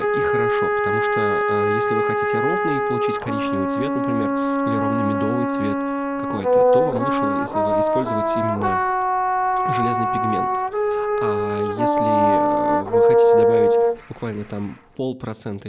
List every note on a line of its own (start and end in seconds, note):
0.00 3.21 G#4
3.25 6.41 C#4
6.41 6.94 B3
6.95 7.49 C#4
7.52 8.05 D#4
8.05 8.58 E4
8.62 10.71 F#4
10.71 11.77 G#4
11.77 12.84 D4
12.89 13.96 A#3